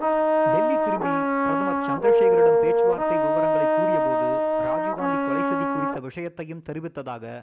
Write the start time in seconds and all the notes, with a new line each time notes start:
0.00 D#4
1.01 C#4
2.00 A#3
2.97 D#4
4.97 C#4